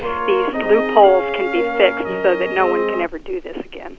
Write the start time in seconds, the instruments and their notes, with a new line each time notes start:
0.00 tuba A#3, trombone F4, horn A#4, trumpet C#5
0.51 tuba C4, trombone D#4, horn G#4, trumpet D#5
1.02 tuba C#4, trombone C#4, trumpet F5
1.54 tuba A#3, horn A#4
2.04 tuba F#3, trumpet D#5
2.56 tuba G#3, trombone C4, horn G#4